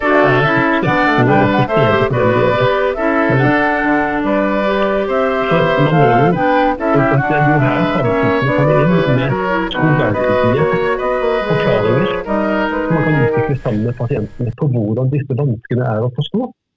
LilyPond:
<<
  \new Staff \with { instrumentName = "flute" } { \time 4/4 \tempo 4 = 142 d''4 e''4 fis''4 g''8 fis''8 | e''4 d''2 e''4 | fis''2 d''2 | e''2 f''4 g''4 |
e''4 fis''4 e''2 | d''4 cis''8 d''16 e''16 cis''4 b'4 | dis''4 cis''4 dis''2 | cis''4 dis''4 b'4 ais'4 | }
  \new Staff \with { instrumentName = "oboe" } { \time 4/4 a'2 d''4 b'4 | c''4 b'2 a'4~ | a'2 b'2 | c''2. b'4 |
a'8 g'8 fis'4 b'4 cis''4~ | cis''8 b'4. ais'4 fis'4 | b'4 cis''4 b'2~ | b'4 ais'4. gis'4 g'8 | }
  \new Staff \with { instrumentName = "clarinet" } { \time 4/4 fis'4 e'4 d'2 | a'8 g'8 fis'4 g'4 e'4 | d'2. g'4~ | g'2 a'4 d'4 |
e'4 d'2 cis'4 | d'8 fis'8 g'8 cis'8 fis'8 e'8 dis'4 | fis'2. gis'4~ | gis'4 dis'2. | }
  \new Staff \with { instrumentName = "bassoon" } { \time 4/4 d'4 cis'4 b8 a8 g4 | a4 b2 cis'4 | d'4 d4 g2 | c'4 b4 a4 b4 |
cis'4 d'4 gis4 ais4 | b4 e4 fis4 b,4 | b4 ais4 b8 ais8 gis8 fis8 | f4 g4 gis4 dis4 | }
>>